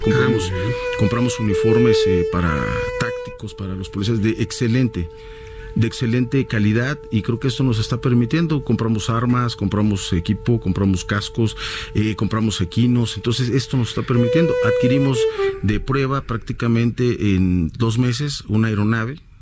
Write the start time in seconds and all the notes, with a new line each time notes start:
0.01 A4
0.50 B4
1.47 A4
2.45 B4
3.39 A4
14.14 B4
15.12 A4
15.36 G4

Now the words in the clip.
Compramos, ah, compramos uniformes eh, para tácticos, para los policías de excelente de excelente calidad y creo que esto nos está permitiendo. Compramos armas, compramos equipo, compramos cascos, eh, compramos equinos. Entonces esto nos está permitiendo. Adquirimos de prueba prácticamente en dos meses una aeronave